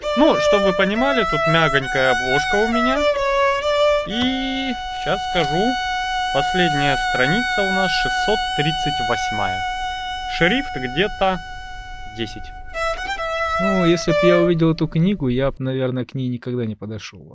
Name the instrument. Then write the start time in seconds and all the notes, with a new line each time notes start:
violin
0.02 D5
0.95 E5
1.81 F#5
2.72 E5
2.95 D5
3.16 C#5
3.61 D5
4.10 F#5
12.73 E5
12.97 F#5
13.07 G5
13.17 E5
14.07 D5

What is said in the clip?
Ну, чтобы вы понимали, тут мягонькая обложка у меня. И сейчас скажу. Последняя страница у нас 638. Шрифт где-то 10. Ну, если бы я увидел эту книгу, я бы, наверное, к ней никогда не подошел.